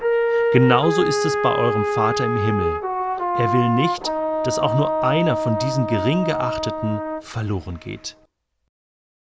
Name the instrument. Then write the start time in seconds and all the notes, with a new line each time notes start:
trombone
0.00 A#4
0.82 G#4
2.82 F#4
3.18 F4
4.04 D#4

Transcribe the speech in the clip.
Genauso ist es bei eurem Vater im Himmel. Er will nicht, dass auch nur einer von diesen gering geachteten verloren geht.